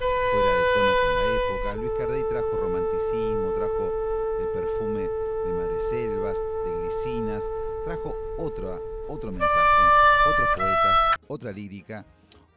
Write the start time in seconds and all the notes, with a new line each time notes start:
0.00 B4
1.74 A4
9.39 D5
10.58 E5